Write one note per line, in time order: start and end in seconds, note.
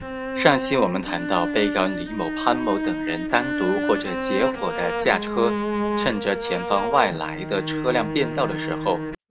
0.00 1.02 C4
1.04 2.06 D4
2.06 3.30 D#4
3.30 4.04 D4
4.04 4.54 C4
4.54 5.05 A#3
5.08 6.09 G#3
6.11 7.10 A#3
7.10 9.13 D#3